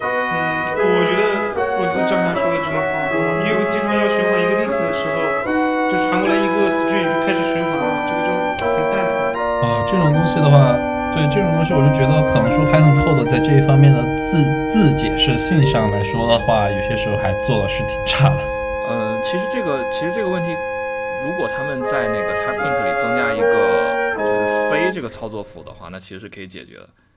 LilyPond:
<<
  \new Staff \with { instrumentName = "trumpet" } { \time 4/4 \tempo 4 = 77 dis''4 e''4 fis''4 e''4~ | e''4 dis''4 e''4 fis''4 | gis''4 g''2. | ais''4 g''2. |
f''4 g''2. | ais''4 gis''2.~ | gis''1 | dis''4 f''4 g''4 gis''4 | }
  \new Staff \with { instrumentName = "horn" } { \time 4/4 b'2 cis''8 dis''8 cis''4~ | cis''4 c''4 cis''4 b'4~ | b'2. cis''4 | d''2. c''4~ |
c''8 ais'2.~ ais'8~ | ais'4 c''2.~ | c''1~ | c''4 cis''2 c''4 | }
  \new Staff \with { instrumentName = "trombone" } { \time 4/4 fis'4 gis'4 fis'8 dis'8 e'8 fis'8 | gis'2. fis'4 | e'2 d'4 e'4 | f'4 d'2 dis'4 |
f'4 dis'2.~ | dis'1~ | dis'1 | gis'2 ais'4 dis'4 | }
  \new Staff \with { instrumentName = "tuba" } { \time 4/4 b4 gis4 ais8 c'8 cis'4 | e8 fis8 gis4 cis'4 dis'4 | e'2 b4 ais4~ | ais4 b2 c'4 |
d'4 dis'2. | g4 gis2.~ | gis1~ | gis4 cis'4 ais4 gis4 | }
>>